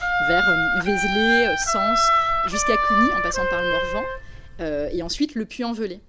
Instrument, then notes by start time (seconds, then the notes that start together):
oboe
0.00 F5
0.85 G5
1.66 E5
2.52 D5
3.34 C5